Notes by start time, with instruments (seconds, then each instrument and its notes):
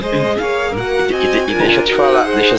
0.00 cello G#3, viola G#4, violin C5 D#5
0.37 cello A#3, violin C#5 F5
0.71 violin A#4
0.77 viola F#4, violin F#5
1.10 cello C4, violin D#5 G#5
1.47 cello D4, viola F4, violin A#4
1.87 cello D#4, viola F#4, violin F#5
2.23 viola G#4, violin C5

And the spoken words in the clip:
atendido. Né? E, e, e deixa eu te falar, deixa eu